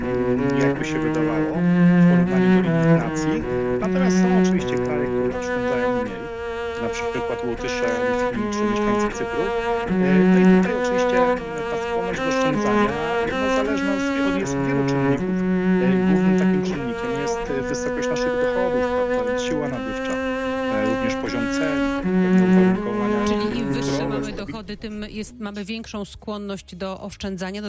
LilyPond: \new Staff \with { instrumentName = "cello" } { \time 4/4 \tempo 4 = 79 b,8 cis8 dis4 f4 fis8 e8 | dis8 b,8 fis4 b,4 b4 | ais2 b4 gis4 | ais4 fis4 b4 ais4 |
c'8 gis8 ais8 c'8 cis'4 cis4 | fis2 ais4 b4~ | b2 c'2 | cis'4 fis4 gis4 cis4 | }